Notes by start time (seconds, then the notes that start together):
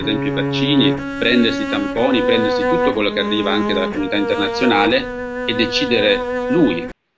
0.01 C#3
0.98 C#4
1.98 B3
2.93 G#3
3.96 A#3
4.91 B3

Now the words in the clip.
esempio i vaccini, prendersi i tamponi, prendersi tutto quello che arriva anche dalla comunità internazionale e decidere lui